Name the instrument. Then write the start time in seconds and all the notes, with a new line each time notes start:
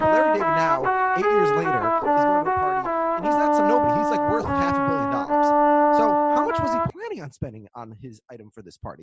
trombone
0.00 D#4
0.39 E4
0.84 F#4
1.22 G#4
1.64 F#4
1.82 E4
2.04 D4
2.45 F#4
2.84 E4
3.22 D4
4.47 C#4
5.27 D4
6.48 E4